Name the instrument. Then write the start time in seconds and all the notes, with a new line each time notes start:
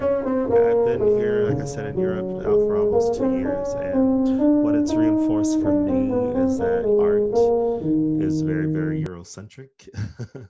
tuba
0.00 C#4
0.24 C4
0.49 A#3
0.99 G#3
1.48 C#3
1.95 F#3
2.45 G#3
2.92 A#3
3.19 C4
3.44 C#4
3.92 C4
4.38 D4
4.88 D#4
5.64 D4
5.88 C4
6.09 B3
6.33 C4
6.59 A#3
6.82 G#3
7.32 A#3
7.80 D#3